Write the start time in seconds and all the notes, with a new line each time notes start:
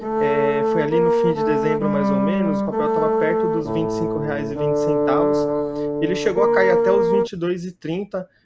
0.00 A3
0.89 A#3
1.34 A3
1.79 G3
2.70 A3
3.63 A2
4.53 D3
6.34 A#3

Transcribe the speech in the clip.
É, foi ali no fim de dezembro mais ou menos, o papel estava perto dos R$ 25,20, ele chegou a cair até os R$ 22,30